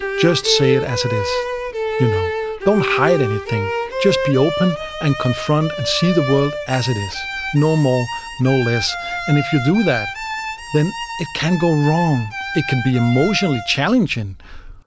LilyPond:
\new Staff \with { instrumentName = "violin" } { \time 4/4 \tempo 4 = 139 g'4 a'4 b'2 | a'2 g'2 | ais'4 c''4 d''4 dis''4~ | dis''4 d''2~ d''8 ais''8~ |
ais''8 g''4 ais''2 g''8~ | g''8 f''2 g''4 a''8~ | a''8 ais''2 a''4.~ | a''8 g''4. f''2 | }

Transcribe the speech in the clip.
Just say it as it is. You know, don't hide anything. Just be open and confront and see the world as it is no more, no less. And if you do that, then it can go wrong. It can be emotionally challenging,